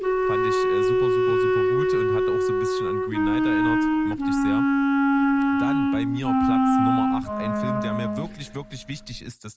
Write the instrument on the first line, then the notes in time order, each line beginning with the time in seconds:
clarinet
0.00 F#4
3.10 D#4
4.17 C#4
6.21 C4
7.22 G#3